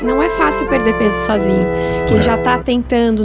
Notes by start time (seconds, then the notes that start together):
0.00 A3 E4 A4 C5
0.36 G3
0.65 F3 F4 D5
1.33 E3 B3 G#4 E5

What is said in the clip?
não é fácil perder peso sozinho. Quem é. já está tentando,